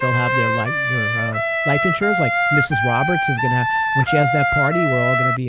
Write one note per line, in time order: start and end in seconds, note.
0.00 0.65 C5
0.65 1.32 D5
1.33 2.00 E5
2.01 2.68 F5
2.70 3.37 G5
3.37 4.05 A5
4.05 4.70 F5
4.70 5.37 E5